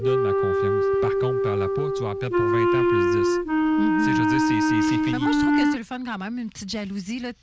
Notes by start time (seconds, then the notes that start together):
0.00 G4
2.30 F4
3.44 D#4
5.18 D4